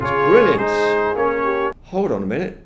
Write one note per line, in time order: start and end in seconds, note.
0.00 0.53 C#3
0.00 0.57 F4
0.00 1.43 G#4
0.00 0.57 C#5
0.53 1.11 G#3
0.53 1.15 D#4
0.53 1.15 C5
1.15 1.72 A#3
1.15 1.72 C#4
1.15 1.72 C#5
1.43 1.72 G4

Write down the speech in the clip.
It's brilliant. Hold on a minute.